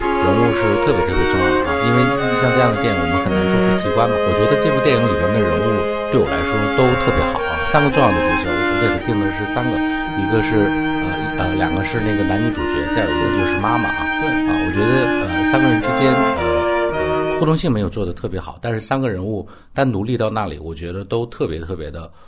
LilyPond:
<<
  \new Staff \with { instrumentName = "violin" } { \time 4/4 \tempo 4 = 110 cis''2 fis''4 f''4 | fis''4 f''4 dis''2~ | dis''2.~ dis''8 f''8~ | f''4. g''4 gis''4 f''8~ |
f''8 g''2.~ g''8~ | g''2. ais''4~ | ais''8 gis''8 g''4. gis''4. | g''4 f''4 d''4 dis''4 | }
  \new Staff \with { instrumentName = "flute" } { \time 4/4 gis'4 ais'4. c''8 cis''4 | dis''4 cis''2 c''4~ | c''2.~ c''8 cis''8~ | cis''2~ cis''8 c''4 ais'8~ |
ais'1~ | ais'1~ | ais'1~ | ais'4 c''4 ais'2 | }
  \new Staff \with { instrumentName = "clarinet" } { \time 4/4 f'2 fis'4 gis'4~ | gis'2 ais'4 gis'4~ | gis'1~ | gis'4. ais'4 dis'4 f'8~ |
f'8 dis'2.~ dis'8~ | dis'2. f'8 dis'8 | f'4 dis'2 f'4 | dis'4 c'4 f'4 fis'4 | }
  \new Staff \with { instrumentName = "cello" } { \time 4/4 cis'4 ais4 dis'4 cis'4 | c'4 cis'4 fis4 gis4~ | gis2.~ gis8 cis'8~ | cis'8 c'4 ais4 c'4 d'8~ |
d'8 dis'2 dis4.~ | dis2 dis'4 d'4~ | d'4 dis'2 d'4 | dis'4 a4 ais4 dis4 | }
>>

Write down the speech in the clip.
人物是特别特别重要的啊，因为像这样的电影，我们很难做出奇观嘛。我觉得这部电影里边的人物对我来说都特别好啊，三个重要的角色，我我给他定的是三个，一个是呃呃两个是那个男女主角，再有一个就是妈妈啊。对啊，我觉得呃三个人之间呃呃互动性没有做的特别好，但是三个人物单独立到那里，我觉得都特别特别的。